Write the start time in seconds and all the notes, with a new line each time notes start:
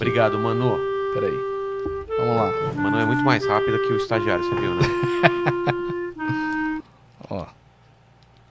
0.02 G4
2.07 A4
2.73 D4
3.39 G4
4.08 F4
6.15 D#4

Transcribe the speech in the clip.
Obrigado, Manu. Peraí. Vamos lá. Manu é muito mais rápida que o estagiário, você viu, né? Ó.